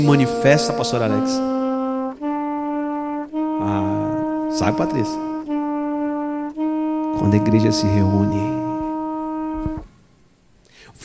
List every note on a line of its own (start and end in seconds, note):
0.00 1.04 A#3
1.04 2.13 C4
2.17 3.26 D4
3.28 5.43 D#4
5.43 6.52 D4
6.52 9.79 D#4